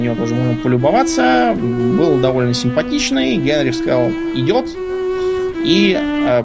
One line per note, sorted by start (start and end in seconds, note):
0.00 0.78 D#4
0.79 1.58 E4
1.58 2.35 F#4
2.35 3.14 B3
3.16 4.74 E4
4.74 5.53 F#4
5.54 5.92 E4
5.92 6.32 D4